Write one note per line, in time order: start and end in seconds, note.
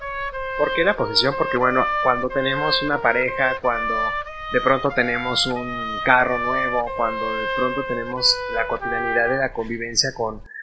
0.00 0.32 C#5
0.32 0.97 C5
0.97 1.30 A#4
1.30 1.60 C5
1.60 2.25 D5
2.29 2.92 C5
2.92 3.24 A#4
3.26 3.59 C5
3.63 4.25 D5
4.25 4.89 D#5
4.89 5.54 F5
5.54 6.17 D#5
6.17 6.83 D5
6.85 8.16 C5
8.16 8.80 B4
8.80 9.45 G4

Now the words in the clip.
¿Por qué la posesión? Porque bueno, cuando tenemos una pareja, cuando de pronto tenemos un carro nuevo, cuando de pronto tenemos la cotidianidad de la convivencia con,